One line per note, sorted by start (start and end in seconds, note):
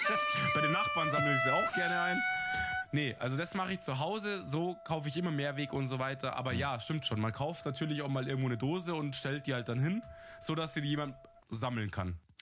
0.04 1.11 D5
1.11 1.69 E5
1.71 2.85 F#5
2.85 11.42 E5